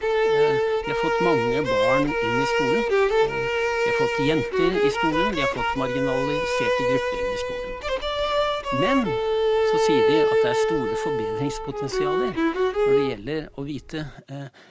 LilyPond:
\new Staff \with { instrumentName = "violin" } { \time 4/4 \tempo 4 = 146 a'2 ais'2 | c''4 ais'2 g'8 a'8 | ais'2. fis'8 gis'8 | ais'8 b'8 cis''8 ais'8 b'2~ |
b'2. d''16 c''16 d''8~ | d''4 cis''4 a'2~ | a'1~ | a'8 gis'8 fis'4 e'8 fis'8 gis'4 | }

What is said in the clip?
Eh, de har fått mange barn inn i skolen. De har fått jenter i skolen, de har fått marginaliserte grupper inn i skolen. Men så sier de at det er store forbedringspotensialer når det gjelder å vite eh,